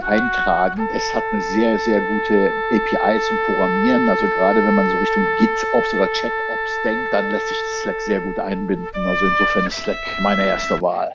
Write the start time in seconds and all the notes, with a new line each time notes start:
0.00 F#4
0.77 A4
8.93 D5
9.70 E5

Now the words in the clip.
eintragen. Es hat eine sehr, sehr gute API zum Programmieren. Also gerade wenn man so Richtung GitOps oder ChatOps denkt, dann lässt sich Slack sehr gut einbinden. Also insofern ist Slack meine erste Wahl.